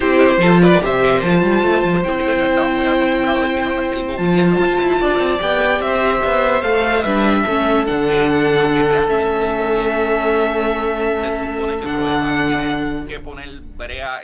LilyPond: <<
  \new Staff \with { instrumentName = "violin" } { \time 4/4 \tempo 4 = 147 c''4. d''8 e''4 a''4~ | a''4 g''2.~ | g''2~ g''16 a''4.~ a''16~ | a''4~ a''16 g''4 e''4.~ e''16~ |
e''16 f''4 e''2 fis''8.~ | fis''2~ fis''16 e''4.~ e''16~ | e''1~ | e''4 fis''2. | }
  \new Staff \with { instrumentName = "violin" } { \time 4/4 g'4 a'8 b'8 c''2~ | c''1~ | c''1~ | c''16 d''2 c''4.~ c''16~ |
c''4~ c''16 b'4 a'4.~ a'16~ | a'1~ | a'1~ | a'1 | }
  \new Staff \with { instrumentName = "viola" } { \time 4/4 e'4 f'4 g'4 f'4~ | f'4 e'2.~ | e'2~ e'16 f'4.~ f'16~ | f'4~ f'16 g'2~ g'8.~ |
g'16 a'4 d'4 cis'4 d'8.~ | d'2~ d'16 cis'4.~ cis'16~ | cis'1~ | cis'4 d'2. | }
  \new Staff \with { instrumentName = "cello" } { \time 4/4 c'4 f4 c4 f8 g8 | a8 f8 c'2.~ | c'2~ c'16 f4 f'8 e'16~ | e'16 d'8 c'8 b4 c'4 b8.~ |
b16 a4 g4 a4 d8.~ | d2~ d16 a4.~ a16~ | a1~ | a4 d2. | }
>>